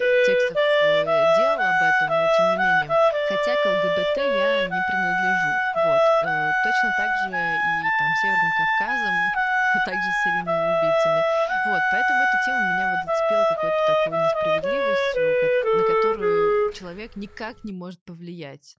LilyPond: \new Staff \with { instrumentName = "clarinet" } { \time 4/4 \tempo 4 = 115 b'4 d''4 e''4 fis''4 | e''4 fis''8 e''8 d''2 | cis''4 fis''2 e''4 | fis''2 gis''4 a''4~ |
a''4 gis''4 fis''4 gis''4 | e''2 fis''2~ | fis''4 e''4 dis''4 e''8 dis''8 | cis''4 b'4 a'4 gis'4 | }